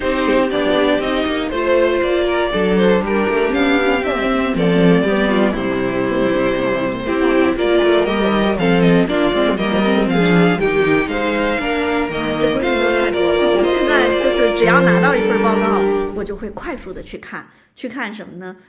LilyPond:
<<
  \new Staff \with { instrumentName = "violin" } { \time 4/4 \tempo 4 = 119 c''4 d''4 dis''4 c''4 | d''4. c''8 ais'4 f''4 | e''4 d''2 c''4~ | c''2. d''4 |
dis''4 f''8 dis''8 d''4 dis''4 | f''4 g''4 f''2 | dis''4 f''4 d''4 dis''4 | d''4 c''4 ais'2 | }
  \new Staff \with { instrumentName = "violin" } { \time 4/4 g'2. c''4~ | c''8 ais'8 a'4 g'2~ | g'4 a'4 g'8 f'8 e'4~ | e'2 g'4 ais'4~ |
ais'4 a'4 f'4 ais'4 | gis'4 g'4 c''4 ais'4~ | ais'4 c''4 ais'4 c''4~ | c''8 ais'4 a'4. g'4 | }
  \new Staff \with { instrumentName = "viola" } { \time 4/4 dis'4 d'4 dis'4 f'4~ | f'4 d'2. | c'2 b4 g4~ | g2 e'4 f'4 |
g'4 c'4 d'8 c'8 ais8 c'8~ | c'16 d'8. dis'2 d'4 | ais4 f'2.~ | f'4.~ f'16 dis'16 d'2 | }
  \new Staff \with { instrumentName = "cello" } { \time 4/4 c'4 b4 c'8 ais8 a4 | ais4 fis4 g8 a8 b4 | c'4 f4 g4 c4~ | c2 c'4 ais8 a8 |
g4 f4 ais8 gis8 g4 | f4 dis4 gis4 ais4 | dis4 a4 ais4. a8 | ais4 f4 g2 | }
>>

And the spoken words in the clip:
所以才会有冲突嘛。因为一千份、一千多份已经非常多了嘛，就你看完这些报告之后，还有没有就是总结出一些什么规律吗？啊，这规律就太多了。我现在就是只要拿到一份报告，我就会快速的去看，去看什么呢？